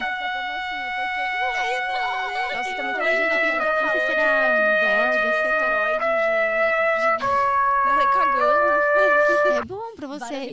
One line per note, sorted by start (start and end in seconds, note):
0.00 3.00 F#5
3.00 3.59 E5
3.59 5.99 D#5
6.00 7.20 E5
7.20 8.39 C#5
8.39 9.59 D5